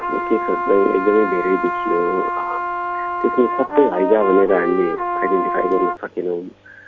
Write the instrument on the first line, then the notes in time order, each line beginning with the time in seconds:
trombone
0.00 F4
3.69 D4
3.93 D#4
4.19 F4
4.48 G4
4.97 F4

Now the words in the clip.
केसहरू चाहिँ एकदमै धेरै देखियो। त्यसमा सबै हैजा भनेर हामीले आइडेन्टिफाई गर्न सकेनौँ।